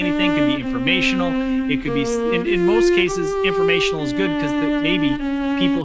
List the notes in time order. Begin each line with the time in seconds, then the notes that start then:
0.00 D4
0.62 C4
1.86 A#3
2.45 F4
3.06 G4
3.98 D4
5.19 C#4